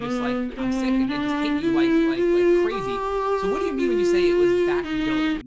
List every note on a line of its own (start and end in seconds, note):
0.00 0.50 B3
0.57 1.08 C4
1.08 1.62 D4
1.62 2.16 E4
2.16 2.70 F4
2.70 3.78 G4
3.78 4.83 F4
4.83 5.37 D#4